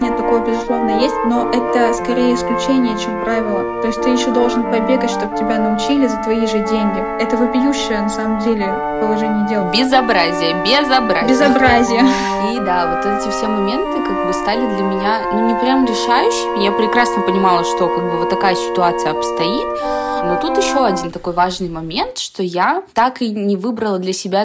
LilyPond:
<<
  \new Staff \with { instrumentName = "flute" } { \time 4/4 \tempo 4 = 91 ais'4. c''8 d''4 c''4~ | c''4 d''2 e''8 f''16 g''16 | f''4 e''2.~ | e''4 fis''2 a''4~ |
a''4 g''4 ais''4 g''4 | ais''2. a''4 | ais''1~ | ais''2 g''2 | }
  \new Staff \with { instrumentName = "flute" } { \time 4/4 f'4 g'8 a'8 ais'4 a'4~ | a'4 ais'4 f'4 ais'4 | a'1~ | a'2. d''4~ |
d''2. dis''4~ | dis''4 d''4 c''2 | cis''1~ | cis''4 d''2 c''4 | }
  \new Staff \with { instrumentName = "saxophone" } { \time 4/4 d'4 dis'4 f'2~ | f'2 d'2~ | d'2 cis'2~ | cis'4 d'2 fis'4~ |
fis'4 g'2.~ | g'4 f'4 g'4 f'4~ | f'1~ | f'2 d'4 e'4 | }
  \new Staff \with { instrumentName = "bassoon" } { \time 4/4 ais4 dis4 d8 dis8 f4~ | f4 ais,4 ais8 a8 g4 | d4 a2.~ | a4 d2 d'4~ |
d'4 ais8 a8 g4 c'4~ | c'4 d'4 dis'4 f'4 | ais1~ | ais2 b4 c'4 | }
>>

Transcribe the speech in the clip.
Нет, такое, безусловно, есть, но это скорее исключение, чем правило. То есть ты еще должен побегать, чтобы тебя научили за твои же деньги. Это вопиющее, на самом деле, положение дел. Безобразие, безобразие. Безобразие. И да, вот эти все моменты как бы стали для меня, ну, не прям решающими. Я прекрасно понимала, что как бы вот такая ситуация обстоит, но тут еще один такой важный момент, что я так и не выбрала для себя